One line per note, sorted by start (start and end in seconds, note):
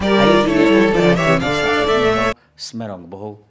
0.00 0.45 G3
0.00 0.23 G4
0.00 0.46 A#4
0.00 0.47 D5
0.24 0.45 F4
0.45 0.68 A3
0.45 0.92 E4
0.45 1.16 A4
0.45 0.94 C#5
0.68 0.92 G3
0.93 1.18 F3
0.93 1.16 F4
0.93 1.15 D5
1.15 1.41 E3
1.15 1.40 G4
1.15 1.39 C#5
1.15 1.39 E5
1.39 1.64 D3
1.39 2.33 A4
1.39 2.11 D5
1.39 1.86 F5
1.64 1.87 D4
1.87 2.33 A3
1.87 2.33 E5
2.12 2.33 C#5